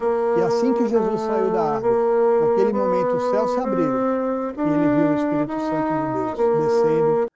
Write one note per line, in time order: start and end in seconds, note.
0.00 0.89 A#3
0.93 1.81 A3
1.81 2.71 A#3
2.71 3.62 B3
3.62 4.53 C4
4.56 5.47 D4
5.47 6.36 D#4
6.36 7.27 A#3